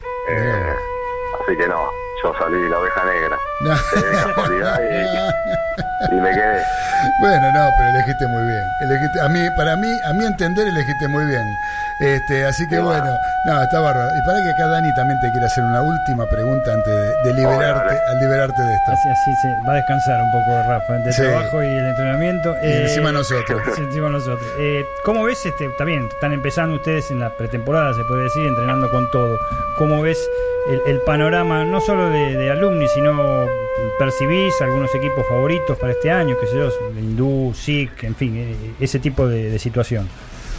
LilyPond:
\new Staff \with { instrumentName = "flute" } { \time 4/4 \tempo 4 = 52 b'2 cis''4 d''4 | e''4 fis''4 g''4 fis''4~ | fis''4 gis''2 fis''4~ | fis''2 dis''4 e''4 |
g''4 fis''4 e''2 | cis''1 | d''2 b'4 a'4 | d''4 c''2 b'4 | }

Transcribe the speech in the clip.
Eh, así que no, yo salí la oveja negra. No. Eh, de casualidad y, y me quedé. Bueno, no, pero elegiste muy bien. Elegiste, a mí, para mí, a mi entender, elegiste muy bien. Este, así que Sí, bueno, bueno. no, está bárbaro. Y para que acá Dani también te quiere hacer una última pregunta antes de, de liberarte, al liberarte de esto. Así, así se va a descansar un poco Rafa entre el Sí. trabajo y el entrenamiento. Y encima nosotros. Sí, encima nosotros. Eh, ¿Cómo ves este? Bien, están empezando ustedes en la pretemporada, se puede decir, entrenando con todo. ¿Cómo ves el, panorama, no solo de, alumni, sino percibís algunos equipos favoritos para este año, qué sé yo, Hindú, SIC, en fin, eh, ese tipo de, situación?